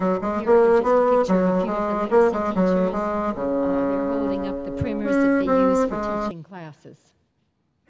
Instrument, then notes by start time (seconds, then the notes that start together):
bassoon
0.00 F#3
0.21 G#3
0.45 A#3
0.83 B3
1.28 F#3
1.66 G#3
2.10 A#3
2.32 G#3
2.54 F#3
2.91 G#3
3.35 C#3
5.03 C#4
5.45 C4
5.90 G#3